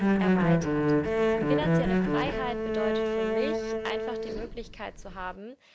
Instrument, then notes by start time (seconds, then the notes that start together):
cello
0.00 G3
0.20 F#3
0.41 E3
0.64 D3
1.04 A3
1.41 D3
1.64 E3
1.85 F#3
2.05 D3
2.31 A3